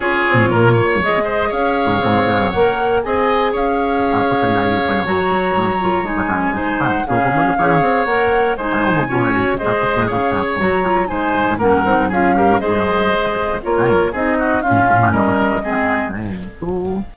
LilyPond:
<<
  \new Staff \with { instrumentName = "flute" } { \time 4/4 \tempo 4 = 119 cis''2 dis''4 f''4~ | f''4 fis''4 gis''4 f''4~ | f''2 ais''2 | gis''4. fis''8 f''2 |
fis''4 gis''2 dis''4 | f''8 cis''8 ais''4 gis''4 fis''4 | f''4 dis''2 cis''4 | dis''4 f''4 dis''2 | }
  \new Staff \with { instrumentName = "oboe" } { \time 4/4 gis'4 ais'8 cis''4 c''8 cis''4~ | cis''2 dis''4 cis''4~ | cis''1~ | cis''4 c''4 gis'4 cis''4~ |
cis''4 c''4 cis''4 c''4 | cis''2 c''4 ais'4 | gis'8 ais'8 c''2 ais'4 | gis'8 fis'8 f'4 ais'4 gis'4 | }
  \new Staff \with { instrumentName = "clarinet" } { \time 4/4 f'2 gis'2~ | gis'4 ais'4 gis'2~ | gis'2 fis'4. f'8 | dis'8 cis'8 dis'4 cis'4 gis'4 |
ais'4 dis'4 f'8 fis'8 gis'4~ | gis'4 fis'8 f'8 dis'4 cis'8 dis'8 | f'8 g'8 gis'2 f'4 | dis'4 cis'2 c'4 | }
  \new Staff \with { instrumentName = "bassoon" } { \time 4/4 cis'8 c'8 ais4 gis4 cis'4 | c'4 ais4 c'4 cis'4~ | cis'2 fis2 | gis2 cis4 cis'8 c'8 |
ais4 gis4 cis'4 gis4 | cis4 fis4 gis4 ais8 c'8 | cis'4 gis2 ais4 | c'4 cis'4 g4 gis4 | }
>>